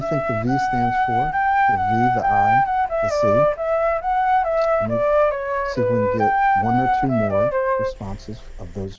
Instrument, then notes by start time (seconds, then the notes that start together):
flute
0.00 E5
0.46 F#5
1.32 G5
1.76 F#5
2.22 G5
2.65 F#5
2.89 E5
3.10 D5
3.56 E5
4.01 F#5
4.44 E5
4.89 D5
5.30 C#5
5.75 B4
6.19 G5
6.63 F#5
7.08 E5
7.29 D5
7.51 C5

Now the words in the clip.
you think the V stands for? The V, the I, the C. Let me see if we can get one or two more responses of those